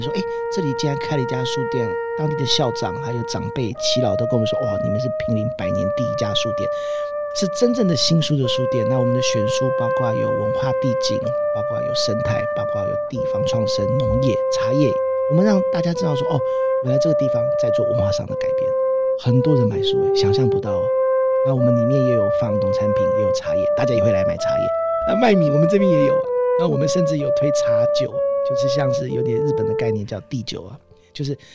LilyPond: \new Staff \with { instrumentName = "horn" } { \time 4/4 \tempo 4 = 64 ais'1 | dis''2 d''2~ | d''4 c''2. | d''2 c''2~ |
c''4 b'8 c''8 d''4. c''8~ | c''8 b'8 g'4 c''4 d''4 | c''4 d''4 e''4 d''8 c''8 | b'8 cis''8 d''4 cis''4 a'4 | }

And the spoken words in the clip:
说：“哎，这里竟然开了一家书店，当地的校长还有长辈耆老都跟我们说：‘哇，你们是平林百年第一家书店，是真正的新书的书店。’那我们的选书包括有文化地景，包括有生态，包括有地方创生、农业、茶叶。我们让大家知道说：哦，原来这个地方在做文化上的改变。很多人买书，哎，想象不到哦。那我们里面也有放农产品，也有茶叶，大家也会来买茶叶。啊，卖米，我们这边也有啊。”那我们甚至有推茶酒，就是像是有点日本的概念叫地酒啊，就是